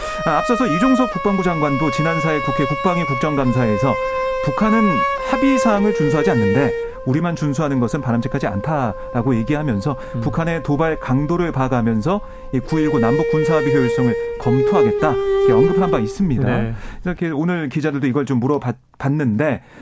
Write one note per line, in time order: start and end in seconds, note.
0.00 1.12 D#5
1.12 3.43 C#5
3.44 4.59 C5
4.59 5.17 C#5
5.17 5.74 C5
5.76 6.91 A#4
6.91 12.68 C5
12.69 14.41 A#4
14.41 14.98 G#4
14.98 16.13 G4